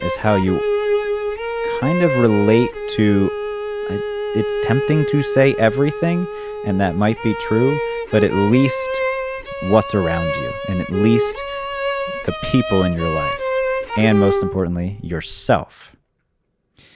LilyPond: \new Staff \with { instrumentName = "violin" } { \time 4/4 \tempo 4 = 132 c''8 ais'8 gis'2 ais'4 | c''4 ais'4 gis'2~ | gis'1~ | gis'2.~ gis'8. ais'16~ |
ais'4.~ ais'16 gis'8 ais'8 c''4~ c''16~ | c''8. cis''2.~ cis''16 | gis'4 cis''2 dis''4~ | dis''8 cis''4 c''4 ais'16 gis'16 g'4 | }